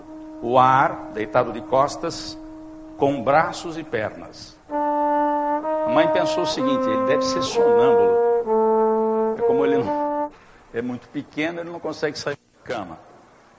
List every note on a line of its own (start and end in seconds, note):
0.00 4.69 D#4
4.69 5.62 D4
5.62 6.55 D#4
6.56 7.50 C4
7.53 8.43 A#3
8.43 9.37 A3
9.37 9.83 A#3
9.83 10.30 D4